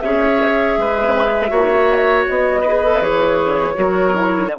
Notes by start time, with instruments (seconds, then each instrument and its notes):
0.00 bassoon C#4, clarinet G#4, oboe C#5, flute E5
0.77 bassoon G#3, oboe B4
1.48 bassoon A#3, clarinet F#4, oboe C#5
2.28 bassoon B3, flute D#5
2.60 oboe B4
2.66 clarinet G#4
2.83 clarinet A4
3.00 bassoon E3, clarinet G#4, flute C#5
3.74 bassoon F#3, clarinet F#4, oboe A#4
4.12 clarinet E4